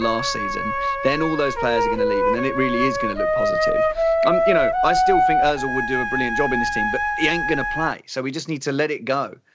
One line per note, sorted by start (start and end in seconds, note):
0.00 1.56 C#5
1.56 1.95 A#4
1.96 2.35 B4
2.35 3.14 C#5
3.15 3.94 D#5
3.94 4.72 E5
4.72 5.51 F#5
5.55 7.92 G#5